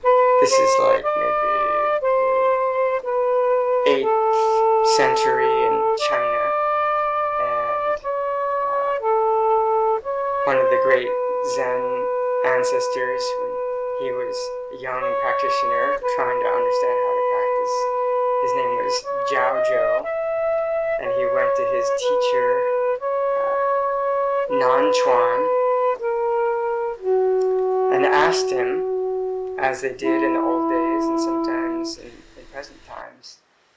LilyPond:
\new Staff \with { instrumentName = "saxophone" } { \time 4/4 \tempo 4 = 60 b'8 c''8 d''4 c''4 b'4 | a'2 d''2 | cis''4 a'4 cis''8 c''8 b'4~ | b'2. cis''4 |
b'2. cis''8 dis''8 | e''4 cis''4 b'4 cis''4~ | cis''8 b'4. ais'4 fis'4~ | fis'2 e'2 | }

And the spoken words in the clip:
this is like maybe the 8th century in China, and uh, one of the great Zen ancestors, when he was a young practitioner trying to understand how to practice, his name was Jiao Zhou, and he went to his teacher, uh, Nan Chuan, and asked him, as they did in the old days and sometimes in, in present times,